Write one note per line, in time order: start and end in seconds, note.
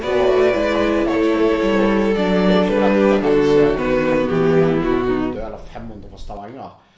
0.00 0.27 B3
0.00 0.54 F#4
0.00 1.07 B4
0.00 1.07 D5
0.27 0.54 A3
0.54 1.05 G#3
0.54 2.14 E4
1.05 1.59 A3
1.05 2.94 A4
1.05 2.14 C#5
1.62 2.16 G3
2.15 2.68 F#3
2.15 3.76 D4
2.15 2.68 D5
2.68 3.22 G3
2.68 3.22 B4
2.94 3.20 G4
3.22 3.73 D3
3.22 4.57 F#4
3.22 3.76 A4
3.73 4.27 D#3
3.73 5.37 B3
3.73 4.28 B4
4.28 4.82 E3
4.28 4.82 G4
4.58 5.07 E4
4.82 5.36 B2
4.82 5.37 F#4
5.07 5.34 D#4